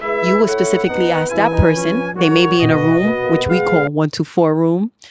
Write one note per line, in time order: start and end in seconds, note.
0.00 0.44 G#3
0.00 0.87 E4
0.00 0.45 B4
0.00 0.43 E5
0.44 0.87 A3
0.44 0.88 C#5
0.44 1.28 F#5
0.87 1.31 B3
0.87 1.29 D#4
0.87 2.16 B4
1.28 1.75 E3
1.28 1.51 E4
1.28 2.15 G#5
1.52 1.73 D#4
1.74 2.13 F3
1.74 2.15 C#4
2.13 2.56 F#3
2.13 3.01 F#4
2.13 2.59 A#4
2.13 2.59 C#5
2.59 3.03 B2
2.59 3.02 B4
2.59 3.45 D#5
3.02 3.87 B3
3.02 3.24 B3
3.02 3.45 F#4
3.24 3.45 A#3
3.45 3.87 G#3
3.45 3.87 G#4
3.45 3.87 F5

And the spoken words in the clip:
you will specifically ask that person. They may be in a room, which we call 124 room,